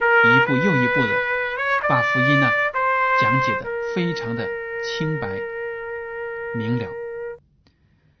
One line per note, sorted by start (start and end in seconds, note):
0.00 0.46 A#4
0.46 1.57 B4
1.57 1.80 C#5
1.82 2.73 D5
2.74 3.63 C5
3.63 7.38 A#4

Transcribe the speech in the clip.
一步又一步的把福音呢。讲解的非常的清白明了，